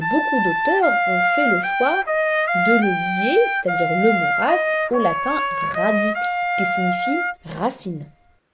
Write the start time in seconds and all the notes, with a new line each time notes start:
0.00 A5
0.82 F5
1.63 G5
2.06 D#5
2.47 F5
2.81 G5
3.67 F5
4.47 D#5
4.93 C#5
5.73 D#5
6.15 F5